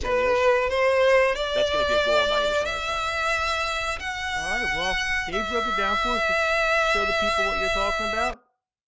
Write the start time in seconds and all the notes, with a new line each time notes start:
0.03 B4
0.69 C5
1.35 D5
2.65 E5
3.99 F#5
5.32 E5